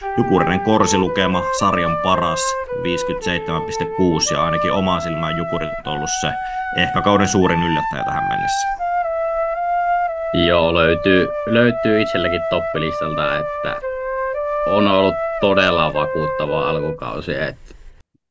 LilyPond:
\new Staff \with { instrumentName = "flute" } { \time 4/4 \tempo 4 = 113 g'4. a'8 b'8 c''8 d''4 | c''4 b'4 a'2 | d''4 e''2 fis''4~ | fis''2 a''4 g''4~ |
g''8 f''8 e''4 f''4 e''4 | d''2 e''2 | d''2 c''4 d''4 | e''4 d''4 c''4 b'4 | }